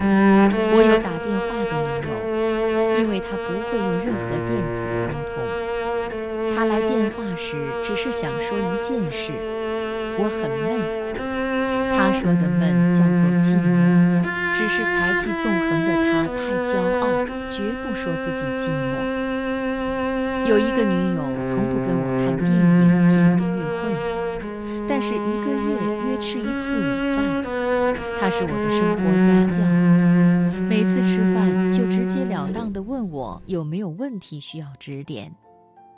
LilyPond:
\new Staff \with { instrumentName = "cello" } { \time 4/4 \tempo 4 = 59 g8 a8 ais4 a4 ais4 | ais,4 ais4 a4 ais4~ | ais4 a2 c'4 | f2 f'4 e'4 |
b4 c'2.~ | c'4 c4 f4 ais4 | gis2 cis'4 b8 ais8 | gis8 fis8 f4 fis2 | }